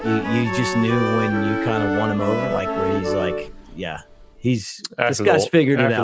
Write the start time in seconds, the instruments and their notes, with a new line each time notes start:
0.00 bassoon A3, viola C#4 A4, clarinet F#5
0.22 bassoon G#3, viola B4, clarinet G#5
0.43 bassoon F#3, viola F#4 C#5, clarinet A5
0.87 bassoon B3, viola D5, clarinet G5
1.30 bassoon C#4, viola E4 A4
1.72 viola D4, bassoon D4, clarinet F#5
2.17 bassoon G3, viola B4, clarinet E5
2.39 viola C#4
2.49 viola B3
2.62 bassoon A3, viola C#4 A4
3.02 bassoon D3, viola F#4, clarinet D5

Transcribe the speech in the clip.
you you just knew when you kind of won him over, like where he's like, yeah, he's after this guy's the, figured it out.